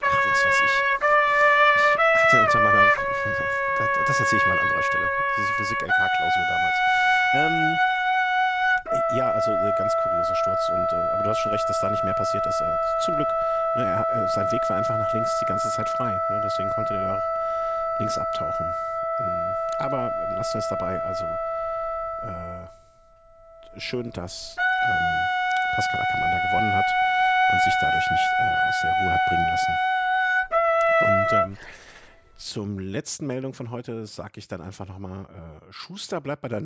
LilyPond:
\new Staff \with { instrumentName = "trumpet" } { \time 4/4 \tempo 4 = 61 cis''4 d''4 e''8 d''8 cis''4~ | cis''2 fis''2~ | fis''4 e''2.~ | e''1~ |
e''1~ | e''1~ | e''4 fis''2.~ | fis''2. e''4 | }